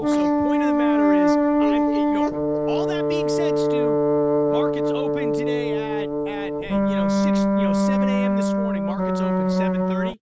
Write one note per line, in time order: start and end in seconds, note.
0.00 2.31 D4
2.31 6.63 D3
6.68 8.96 G3
8.96 10.12 F#3